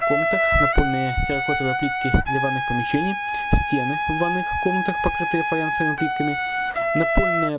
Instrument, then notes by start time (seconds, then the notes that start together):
trumpet
0.00 E5
0.73 F#5
2.25 G#5
5.97 F#5
6.74 E5